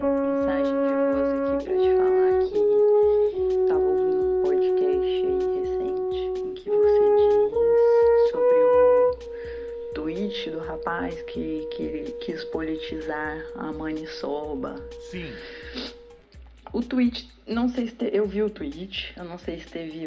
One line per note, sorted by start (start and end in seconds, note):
0.00 1.66 C#4
1.67 2.50 F#4
2.51 3.32 G#4
3.32 6.66 F#4
6.66 7.49 G#4
7.52 8.33 A#4
8.33 9.16 B4
9.16 16.24 A#4